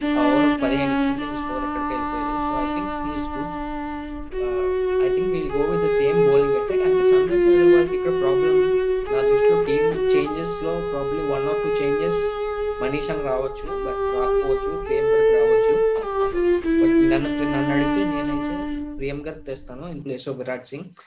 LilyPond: \new Staff \with { instrumentName = "viola" } { \time 4/4 \tempo 4 = 101 d'4 cis'4 d'2~ | d'2.~ d'16 fis'8.~ | fis'4~ fis'16 gis'2 fis'8.~ | fis'16 f'4 fis'2 gis'8.~ |
gis'16 a'8 fis'8 gis'2~ gis'8.~ | gis'2. g'4~ | g'4 a'2 g'8 f'8 | e'4 d'2. | }